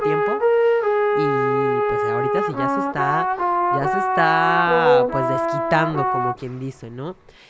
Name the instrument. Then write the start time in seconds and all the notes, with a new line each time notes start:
trombone
0.00 G#4
0.40 A#4
0.82 G#4
2.53 C#4
2.97 F#4
3.38 F4
3.83 F#4
4.67 B3
5.08 E4
5.94 F#4